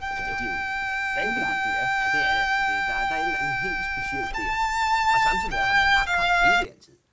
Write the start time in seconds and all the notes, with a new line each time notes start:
0.00 G5
4.33 A5
5.50 G5
6.06 F5